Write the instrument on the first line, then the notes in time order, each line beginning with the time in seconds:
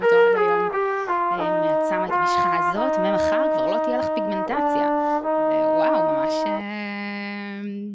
trombone
0.01 A#4
0.36 G#4
0.73 G4
1.08 F4
1.39 D#4
2.10 F4
2.76 D#4
4.53 D4
5.22 D#4